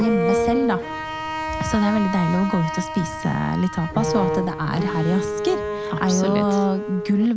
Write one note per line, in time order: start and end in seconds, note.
0.00 0.82 A#3
0.82 3.94 D#4
3.95 4.77 D#3
4.77 7.26 G#3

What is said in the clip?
hjemme selv, da. Så det er veldig deilig å gå ut og spise litt tapas, og at det er her i Asker. er jo gull